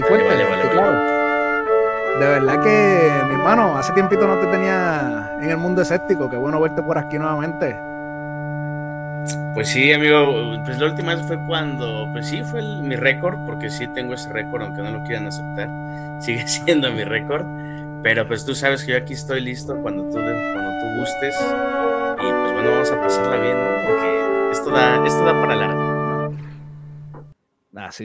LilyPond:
<<
  \new Staff \with { instrumentName = "trumpet" } { \time 4/4 \tempo 4 = 73 e''4 f''4 e''4 d''4~ | d''4 e''4 fis''2~ | fis''1~ | fis''1~ |
fis''1~ | fis''1~ | fis''8 e''8 fis''2 d''4 | e''2 d''2 | }
  \new Staff \with { instrumentName = "horn" } { \time 4/4 cis''4 d''4 cis''4 a'4~ | a'1~ | a'1~ | a'1~ |
a'1~ | a'1~ | a'2 cis''4 fis'4 | b'4 a'8 g'8 fis'2 | }
  \new Staff \with { instrumentName = "trombone" } { \time 4/4 a'2~ a'8 g'8 fis'4 | d'8 fis'8 cis'4 d'2~ | d'1~ | d'1~ |
d'1~ | d'1~ | d'2 cis'4 d'4~ | d'4 cis'4 a2 | }
  \new Staff \with { instrumentName = "tuba" } { \time 4/4 a4 d'4 a4 d4 | fis4 a4 d'2 | d1~ | d1~ |
d1~ | d1 | d'4. cis'8 b8 ais8 b8 a8 | g4 a4 d2 | }
>>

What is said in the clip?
y fuerte, vale, vale, claro. De verdad que, mi hermano, hace tiempito no te tenía en el mundo escéptico. Qué bueno verte por aquí nuevamente. Pues sí, amigo, pues la última vez fue cuando, pues sí, fue mi récord, porque sí tengo ese récord, aunque no lo quieran aceptar, sigue siendo mi récord, pero pues tú sabes que yo aquí estoy listo cuando tú, cuando tú gustes, y pues bueno, vamos a pasarla bien, ¿no? Porque esto da, esto da para largo. No. Así